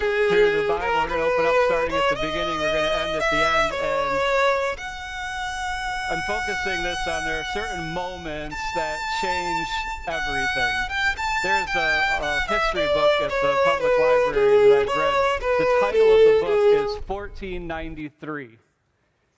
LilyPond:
\new Staff \with { instrumentName = "violin" } { \time 4/4 \tempo 4 = 113 gis'4. ais'8 b'4. cis''8 | dis''2 e''4 cis''4~ | cis''4 fis''2.~ | fis''1 |
a''2. fis''4~ | fis''8 g''8 a''4 g''4 fis''8 e''8 | d''4 cis''4 b'4 gis'4 | cis''4 b'4 a'4 gis'4 | }